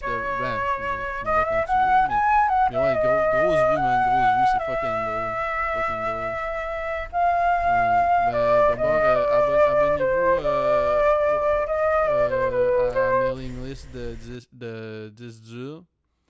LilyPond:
\new Staff \with { instrumentName = "flute" } { \time 4/4 \tempo 4 = 144 cis''2. dis''8 e''8 | fis''4 gis''4 fis''8 e''8 dis''4~ | dis''4 fis''2 e''4~ | e''1~ |
e''4 f''2. | d''4 dis''4 d''2 | c''4 d''2. | dis''4 d''8 c''8 b'4 c''4 | }